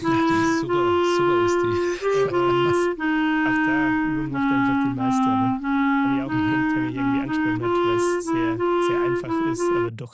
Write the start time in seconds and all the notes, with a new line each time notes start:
0.00 E4
0.65 F4
2.00 G4
2.30 F4
2.96 D#4
4.30 C#4
4.95 C4
5.60 C#4
6.25 D#4
6.92 C#4
7.25 D#4
7.59 F4
8.23 E4
8.56 F4
9.25 E4
9.56 F4